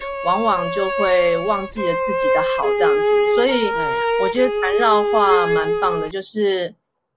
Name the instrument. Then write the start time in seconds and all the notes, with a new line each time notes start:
violin
0.00 C#5
1.76 C5
2.62 G#4
3.47 A#4
4.35 G#4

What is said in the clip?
往往就会忘记了自己的好这样子。所以，我觉得缠绕画蛮棒的，就是